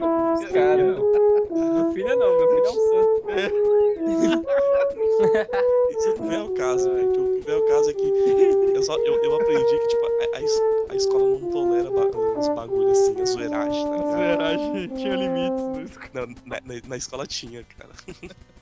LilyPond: \new Staff \with { instrumentName = "horn" } { \time 4/4 \tempo 4 = 121 e'4 fis'4 gis'4 e'4 | b'4. a'4 gis'16 fis'16 gis'4 | e'4 cis''4 a'4 b'4 | a'8 e'8 fis'2 a'4 |
g'2 ais'2~ | ais'4 a'4 g'4 f'4 | g'8 a'8 d'8 g'4 fis'8 d'4~ | d'2 c'2 | }